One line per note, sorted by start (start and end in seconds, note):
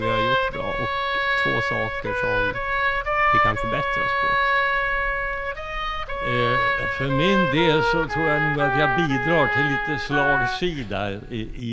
0.00 0.50 C5
0.52 2.03 C#5
2.04 2.53 B4
2.53 3.04 C#5
3.05 3.55 D5
3.55 5.55 C#5
5.55 6.05 D#5
6.08 7.08 C#5
7.08 7.56 C5
7.56 8.06 A#4
8.09 8.58 G#4
8.58 9.08 G4
9.08 10.09 G#4
10.10 10.60 F#4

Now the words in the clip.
vi har gjort bra, och två saker som vi kan förbättra oss på? Eh, för min del så tror jag nog att jag bidrar till lite slagsida i,